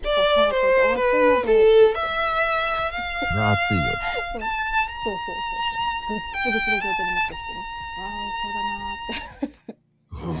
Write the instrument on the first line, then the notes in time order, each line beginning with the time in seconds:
violin
0.04 D5
0.51 C5
0.95 B4
1.46 A4
1.94 E5
2.91 F5
4.41 A5
4.88 A#5
6.33 G5
6.80 A5
7.31 A#5